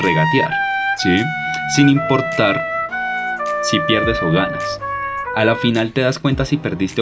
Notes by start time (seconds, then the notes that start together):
0.00 A#5
0.50 G5
0.98 F#5
1.95 E5
2.90 F#5
3.38 D5
4.80 C#5
5.25 B4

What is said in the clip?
regatear. ¿Sí? Sin importar si pierdes o ganas. A la final te das cuenta si perdiste